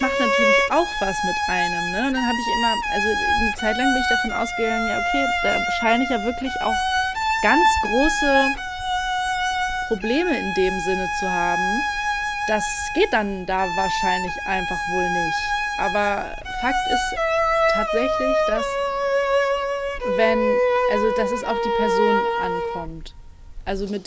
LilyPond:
\new Staff \with { instrumentName = "violin" } { \time 4/4 \tempo 4 = 84 cis''4 gis''2 ais''4 | gis''4 fis''4 f''2~ | f''4 fis''4 a''4 gis''4 | fis''2 gis''2~ |
gis''2. a''4 | gis''2. fis''4 | e''4 dis''4 cis''2 | b'2 ais'2 | }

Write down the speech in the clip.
macht natürlich auch was mit einem. Ne? Und dann habe ich immer, also eine Zeit lang bin ich davon ausgegangen, ja, okay, da scheine ich ja wirklich auch ganz große Probleme in dem Sinne zu haben, das geht dann da wahrscheinlich einfach wohl nicht. Aber Fakt ist tatsächlich, dass wenn, also dass es auf die Person ankommt. Also mit